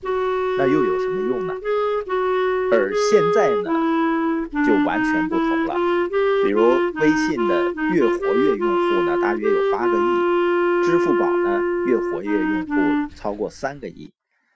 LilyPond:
\new Staff \with { instrumentName = "clarinet" } { \time 4/4 \tempo 4 = 147 fis'1 | gis'4 fis'2 gis'4~ | gis'4 e'2 d'4 | dis'4 e'4 f'4 g'4 |
f'4 dis'4 f'4 dis'8 f'8 | g'4 f'2 g'4 | f'1~ | f'2 dis'4 d'4 | }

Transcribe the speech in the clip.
那又有什么用呢？而现在呢，就完全不同了。比如微信的月活跃用户呢，大约有八个亿；支付宝呢，月活跃用户超过三个亿。